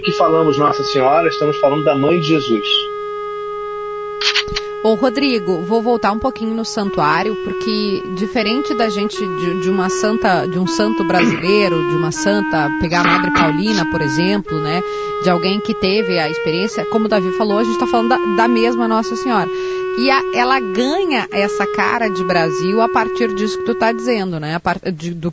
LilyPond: \new Staff \with { instrumentName = "clarinet" } { \time 4/4 \tempo 4 = 79 gis'1~ | gis'1~ | gis'4 fis'2 gis'4 | fis'2 e'4 f'4 |
dis'4 d'4 dis'4 gis'4~ | gis'4 ais'4 gis'8 fis'8 f'4~ | f'4 fis'2. | gis'4 fis'2. | }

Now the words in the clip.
que falamos Nossa Senhora, estamos falando da mãe de Jesus. Ô, Rodrigo, vou voltar um pouquinho no santuário, porque diferente da gente de, de uma santa, de um santo brasileiro, de uma santa, pegar a Madre Paulina, por exemplo, né, de alguém que teve a experiência, como o Davi falou, a gente está falando da, da mesma Nossa Senhora. E a- ela ganha essa cara de Brasil a partir disso que tu está dizendo, né, de- do